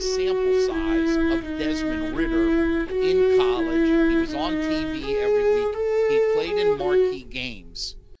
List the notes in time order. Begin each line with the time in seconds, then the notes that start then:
0.00 F#4
0.71 E4
1.42 D#4
2.15 E4
2.89 F#4
3.56 E4
4.28 D#4
5.03 G#4
5.73 A4
6.46 G#4
6.79 F#4